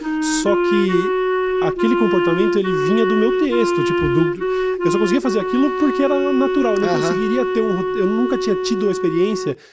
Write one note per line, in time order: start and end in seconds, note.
0.00 0.43 D#4
0.43 0.87 F4
0.87 1.74 F#4
1.75 2.60 F4
2.60 3.47 F#4
3.48 4.35 F4
4.37 4.77 F#4
4.77 5.21 F4
5.21 9.55 F#4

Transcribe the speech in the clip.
só que aquele comportamento ele vinha do meu texto, tipo, do, do, eu só conseguia fazer aquilo porque era natural, eu não uhum. conseguiria ter um, eu nunca tinha tido a experiência